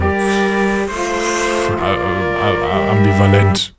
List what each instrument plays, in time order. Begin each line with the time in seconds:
0.00 cello G3, saxophone G4, viola A#4, trumpet D5
0.87 cello A3, saxophone F4, trumpet C5, viola C5
1.78 cello A#3, viola A#4, trumpet D5
2.65 saxophone G4, trumpet E5
2.71 cello G3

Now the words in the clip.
pff. Äh, äh, ambivalent.